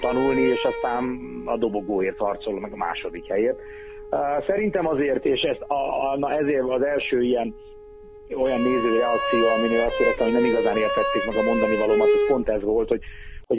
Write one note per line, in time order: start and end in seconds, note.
0.00 1.12 A#4
1.12 8.45 G#4
8.45 9.87 C#5
9.89 10.17 C5
10.17 10.73 A#4
10.73 11.29 C#5
11.31 11.87 C5
11.87 12.43 G#4